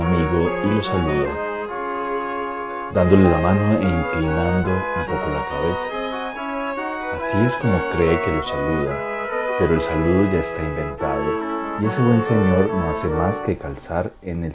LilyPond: <<
  \new Staff \with { instrumentName = "trumpet" } { \time 4/4 \tempo 4 = 142 cis''2~ cis''8 dis''8 c''4 | cis''2. dis''4~ | dis''4 f''4 fis''4 gis''4 | ais''2 gis''2 |
fis''4 gis''4 fis''4 e''4 | dis''4 e''4 dis''4 e''4~ | e''2 cis''4 a'4 | cis''4 d''4 cis''4 d''4 | }
  \new Staff \with { instrumentName = "violin" } { \time 4/4 ais'4 cis''8 b'8 cis''4 gis'4~ | gis'2. c''4~ | c''4 cis''2 b'4 | ais'4 dis''2 cis''4~ |
cis''8 b'4. cis''2 | b'1~ | b'2 e'2 | a'1 | }
  \new Staff \with { instrumentName = "trombone" } { \time 4/4 fis'4 gis'4 fis'4 dis'4 | f'2. gis'4~ | gis'2 cis'8 dis'8 f'4 | fis'2 gis'8 fis'8 e'4 |
fis'4 e'4 cis'4 fis'4~ | fis'4 gis'4 a'8 fis'8 gis'4~ | gis'2 a'4 cis'4 | fis'2 e'4 fis'4 | }
  \new Staff \with { instrumentName = "bassoon" } { \time 4/4 fis4 f4 fis4 gis4 | cis2. gis4~ | gis4 cis'8 b8 ais4 gis4 | fis4 b4 c'4 cis'4 |
dis'4 e'4 ais2 | b4 gis4 b4 e4~ | e2 a4. gis8 | fis8 f8 d8 g8 a4 d4 | }
>>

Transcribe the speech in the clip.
amigo y lo saluda dándole la mano e inclinando un poco la cabeza. Así es como cree que lo saluda, pero el saludo ya está inventado y ese buen señor no hace más que calzar en el